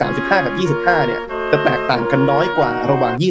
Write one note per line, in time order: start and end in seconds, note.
0.00 0.64 C#4
0.00 1.26 F4
0.00 0.63 G#4
0.00 1.28 C#5
0.64 1.28 A#3
0.64 1.28 A#4
1.26 1.91 A3
1.26 1.89 F#4
1.26 1.92 C5
1.26 1.92 D#5
1.90 2.53 A#3
1.90 2.54 F4
1.90 2.86 A#4
1.90 2.54 C#5
2.53 3.16 D#4
2.53 3.18 F#4
2.53 3.18 F#5
2.86 3.18 C5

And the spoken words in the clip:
35 กับ 25 เนี่ย จะแตกต่างกันน้อยกว่าระหว่าง